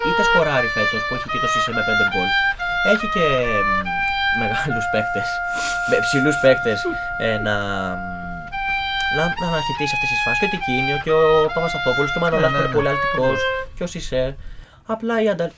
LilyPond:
\new Staff \with { instrumentName = "oboe" } { \time 4/4 \tempo 4 = 141 ais'4 d''2 dis''4 | f''4 g''4 f''4 dis''4 | d''4 g''2 f''4~ | f''1~ |
f''1 | g''2 ais''4 gis''4~ | gis''4 g''4 dis''4 f''4~ | f''4 dis''4 cis''4 c''4 | }